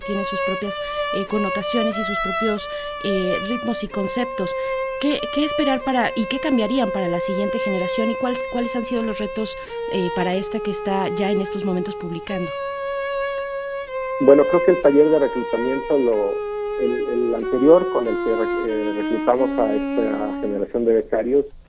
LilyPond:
\new Staff \with { instrumentName = "violin" } { \time 4/4 \tempo 4 = 93 cis''4 d''4 cis''8 d''8 e''4 | d''2 c''2 | d''4 c''2.~ | c''2. ais'4 |
gis'2. cis''4~ | cis''4. c''4. ais'4~ | ais'4 gis'2 fis'4 | f'4 dis'4 cis'2 | }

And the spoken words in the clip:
tiene sus propias eh, connotaciones y sus propios eh, ritmos y conceptos. ¿Qué, esperar para y qué cambiarían para la siguiente generación y cuáles, cuáles han sido los retos eh, para esta que está ya en estos momentos publicando? Bueno, creo que el taller de reclutamiento, lo, el, anterior con el que eh, reclutamos a esta generación de becarios,